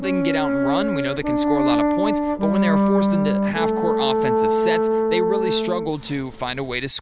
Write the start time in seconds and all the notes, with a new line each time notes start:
0.00 C#4
1.22 D4
2.38 G3
3.52 A3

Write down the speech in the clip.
they can get out and run, we know they can score a lot of points, but when they are forced into half court offensive sets, they really struggled to find a way to score